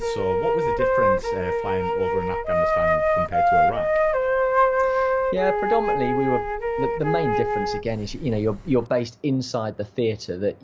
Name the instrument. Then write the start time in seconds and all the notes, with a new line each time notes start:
flute
0.00 A#4
0.78 C5
1.22 A#4
2.44 D#5
3.31 F5
3.73 D#5
4.13 C5
5.36 G#4
6.59 A#4
7.02 G#4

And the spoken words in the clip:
So, what was the difference uh, flying over in Afghanistan compared to Iraq? Yeah, predominantly we were the, the main difference again is you know you're you're based inside the theatre that